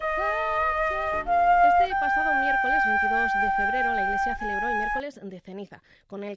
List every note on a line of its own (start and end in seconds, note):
0.00 1.24 D#5
1.25 1.87 F5
1.88 4.38 G5
4.38 5.00 G#5